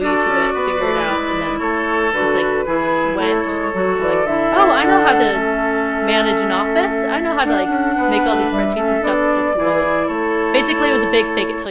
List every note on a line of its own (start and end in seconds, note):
0.00 0.26 D4
0.00 1.06 F#4
0.00 0.53 A4
0.00 1.58 D5
0.26 0.53 C#4
0.53 0.80 B3
0.53 1.58 B4
0.80 1.06 A3
1.06 1.59 G#3
1.06 2.12 E4
1.58 2.12 A3
1.58 2.64 A4
1.58 2.11 C#5
2.12 2.66 D3
2.12 2.66 F#4
2.12 3.18 B4
2.65 3.17 E3
2.65 3.72 E4
2.65 3.19 G#4
3.17 3.44 A3
3.17 7.96 A4
3.17 4.00 C#5
3.45 3.72 G#3
3.73 3.98 F#3
3.73 4.26 F#4
3.98 4.24 E3
3.98 4.26 D5
4.24 4.51 D3
4.24 4.79 E4
4.24 4.79 E5
4.51 4.77 C#3
4.79 5.30 D3
4.79 5.28 D4
4.79 5.32 F#5
5.28 7.42 A3
5.28 7.41 C#4
5.28 7.44 E5
7.43 7.68 D4
7.43 8.75 D4
7.43 8.50 F#5
7.68 7.94 C#4
7.96 8.24 B3
7.96 8.75 B4
8.26 8.51 A3
8.51 8.76 G3
8.51 9.03 E5
8.75 9.02 A3
8.75 9.00 C#4
8.75 9.55 A4
9.00 9.55 B3
9.00 9.53 D4
9.00 10.08 D5
9.55 10.08 E3
9.55 11.66 E4
9.55 10.06 G#4
10.06 11.66 A3
10.06 11.66 A4
10.06 11.66 C#5